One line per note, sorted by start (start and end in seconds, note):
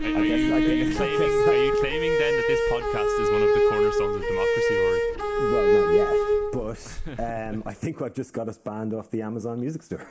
0.00 0.94 D#4
0.95 1.89 G#4
1.90 2.81 A#4
2.81 4.21 G#4
4.22 5.16 A#4
5.18 6.59 G#4